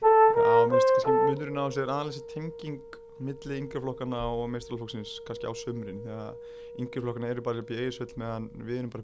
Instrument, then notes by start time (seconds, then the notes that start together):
horn
0.02 A4
0.34 A#4
0.70 C5
1.05 A4
1.35 A#4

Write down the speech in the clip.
Já, mér finnst kannski munurinn á þessu er aðalega þessi tenging milli yngreflokkana og meistarflokksins kannski á sömurinn því að yngreflokkana eru bara upp í eigisvöld meðan við erum bara